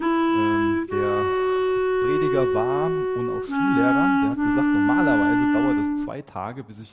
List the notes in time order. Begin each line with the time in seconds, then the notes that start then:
0.00 E4
0.88 F#4
3.48 C#4
4.35 D4